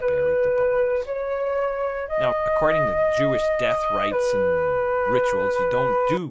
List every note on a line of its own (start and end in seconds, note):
0.00 1.03 B4
1.05 2.08 C#5
2.08 4.11 D#5
4.11 6.17 B4